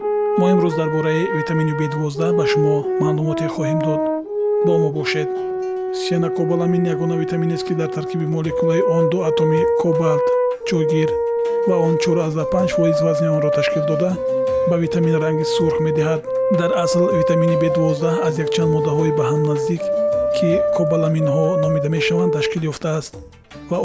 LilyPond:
\new Staff \with { instrumentName = "horn" } { \time 4/4 \tempo 4 = 85 gis'4 ais'2 gis'4 | fis'8 e'8 dis'4 gis'4 fis'4~ | fis'1 | b'4 ais'4 b'4 ais'4~ |
ais'4. c''8 d''2 | c''4 ais'2 c''4~ | c''4. ais'8 a'2 | d''2 cis''4 a'4 | }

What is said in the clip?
мо имрӯз дар бораи витамини б12 ба шумо маълумоте хоҳем дод. Бо мо бошед. Сианакобаламин ягона витаминест ки дар таркиби молекулаи он ду атоми кобалт ҷойгир ва он 45 фоиз вазни онро ташкил дода ба витамин ранги сурх медиҳад. Дар асл витамини б12 аз якчанд моддаҳои ба ҳам наздик ки кобаламинҳо номида мешаванд ташкил ёфтааст ва